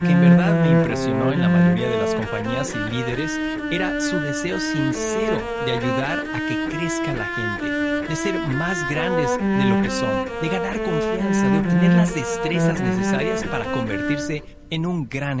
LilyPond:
\new Staff \with { instrumentName = "cello" } { \time 4/4 \tempo 4 = 134 f4 e4 c4 f4 | a4 ais8 c'8 d'8 ais8 dis'4 | d'2 dis'4 a4 | ais4 c'8 d'8 dis'4 e'4 |
f'4 d'4 e'4 f'4 | b4 g4 c'4 ais4 | a4 g4 f4 ais4 | e8 fis8 g8 a8 ais8 c'8 d'4 | }